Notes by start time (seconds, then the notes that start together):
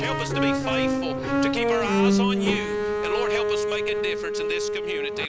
0.00 D#4
0.32 C#4
0.62 C4
1.26 C#4
1.55 A#3
1.85 G3
2.48 G#3